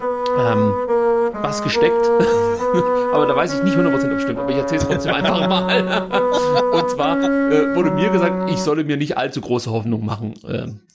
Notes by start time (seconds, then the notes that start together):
0.00 B3
0.87 A#3
1.33 G#3
1.73 A#3
2.58 B3
3.46 C#4
4.34 C#3
5.19 F#3
6.09 B3
6.97 C#4
7.80 F#3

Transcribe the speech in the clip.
ähm, was gesteckt. aber da weiß ich nicht 100% ob es stimmt, aber ich erzähle es trotzdem einfach mal. Und zwar äh, wurde mir gesagt, ich solle mir nicht allzu große Hoffnung machen, äh,